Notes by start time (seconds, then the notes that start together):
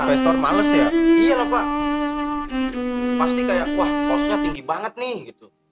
0.00 C4
0.49 D4
0.91 E4
1.35 D4
2.49 C4
2.73 B3
3.64 D4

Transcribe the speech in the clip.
investor males ya. iyalah pak pasti kayak wah kosnya tinggi banget nih gitu